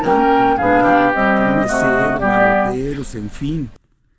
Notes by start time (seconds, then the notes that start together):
0.00 A#3 C#4 A#4 G5
0.56 B3 D4 G#4 F5
0.83 G4
1.13 G3 C4 D#5
1.66 C3 A3 F#4
2.18 G3 B3 G4 D5